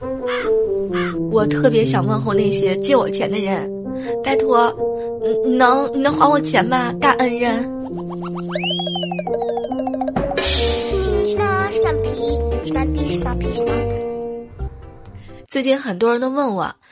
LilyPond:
\new Staff \with { instrumentName = "tuba" } { \time 4/4 \tempo 4 = 133 c'8 b8 a8 g8 f8 e8 d4 | c4 g2.~ | g8 c'8 ais8 a4 ais4 a8~ | a8 ais4 dis4 f4 ais8~ |
ais8 c'4 f2~ f8~ | f8 ais4 c'4 cis'4 ais8~ | ais8 gis4. a4 ais4 | dis4 f4 ais2 | }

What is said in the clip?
我特别想问候那些借我钱的人，拜托。你能你能还我钱吗，大恩人？最近很多人都问我，